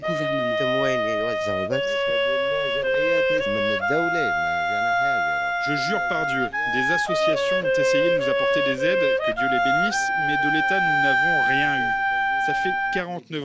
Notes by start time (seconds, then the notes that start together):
0.02 D#5
1.70 C#5
2.83 C5
3.39 C#5
3.80 F5
6.51 G#5
7.07 D#5
7.34 C#5
7.63 C5
8.19 C#5
8.77 C5
9.19 D#5
9.36 F5
9.90 G5